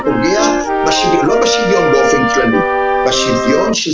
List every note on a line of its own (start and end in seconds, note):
0.00 0.31 C4
0.00 0.32 D#4
0.00 0.63 C5
0.00 0.66 G#5
0.32 0.66 D4
0.32 0.63 F4
0.63 1.25 D#4
0.63 0.96 G4
0.63 0.94 A#4
0.63 1.26 G5
0.94 1.27 G#4
0.94 1.24 C5
1.25 2.49 A#3
1.25 2.49 A#4
1.25 3.10 D5
1.25 2.50 F5
2.49 3.11 B3
2.49 3.73 G4
2.49 3.13 G5
3.10 3.72 C4
3.10 3.72 C5
3.10 3.73 D#5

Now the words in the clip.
פוגע בשוויון, לא בשוויון באופן כללי, בשוויון של